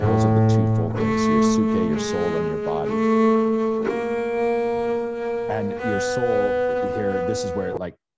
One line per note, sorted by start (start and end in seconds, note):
0.00 0.95 A2
0.98 1.95 A3
1.95 2.89 G#3
2.89 3.86 A3
3.88 5.79 A#3
5.79 7.72 B3